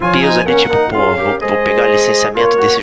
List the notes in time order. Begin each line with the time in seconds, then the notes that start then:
0.00 F3 F4 C#5 G#5
0.22 D#4 C5
0.44 A#3 C#4 F#5
0.51 A#4
0.70 D#4
0.92 C#4 F4 G#4 F5
1.17 G4 A#4
1.40 G#3 G#4 C5 D#5
2.34 A#3 F4 A#4 C#5
2.57 F#4